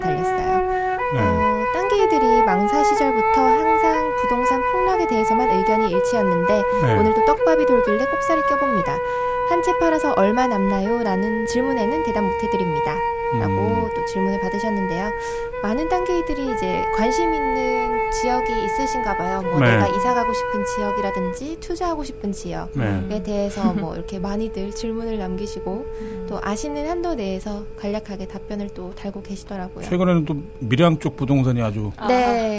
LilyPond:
\new Staff \with { instrumentName = "flute" } { \time 4/4 \tempo 4 = 61 fis'4 b'4 a'8 gis'8 a'4 | b'4 a'4 b'4 a'8 b'8 | cis''4 b'2 ais'4~ | ais'2.~ ais'8. b'16~ |
b'8. a'2. b'16~ | b'4.~ b'16 a'2~ a'16~ | a'1~ | a'1 | }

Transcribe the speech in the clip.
달렸어요. 네. 어, 딴개이들이 망사 시절부터 항상 부동산 폭락에 대해서만 의견이 일치였는데 네. 오늘도 떡밥이 돌길래 꼽사리 껴봅니다. 한채 팔아서 얼마 남나요? 라는 질문에는 대답 못 해드립니다. 라고 음. 또 질문을 받으셨는데요. 많은 단계이들이 이제 관심 있는 지역이 있으신가 봐요. 뭐 네. 내가 이사 가고 싶은 지역이라든지 투자하고 싶은 지역에 네. 대해서 뭐 이렇게 많이들 질문을 남기시고 음. 또 아시는 한도 내에서 간략하게 답변을 또 달고 계시더라고요. 최근에는 또 밀양 쪽 부동산이 아주 아. 네.